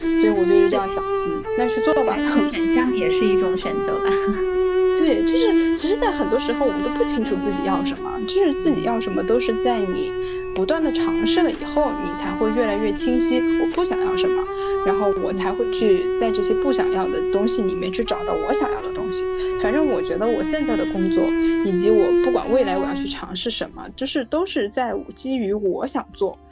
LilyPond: \new Staff \with { instrumentName = "viola" } { \time 4/4 \tempo 4 = 83 e'8 f'8 g'4 a'4 d'8 e'8 | fis'4 g'4 fis'4 e'4 | d'2 cis'4 fis'4~ | fis'2. e'4 |
d'2 e'4 fis'4 | g'4 fis'2.~ | fis'4 gis'4 fis'2 | dis'4 e'4 f'4 cis'4 | }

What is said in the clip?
所以我就是这样想，嗯，那去做吧。选项也是一种选择吧。对，就是其实，在很多时候，我们都不清楚自己要什么，就是自己要什么，都是在你不断的尝试了以后，你才会越来越清晰。我不想要什么，然后我才会去在这些不想要的东西里面去找到我想要的东西。反正我觉得我现在的工作，以及我不管未来我要去尝试什么，就是都是在基于我想做。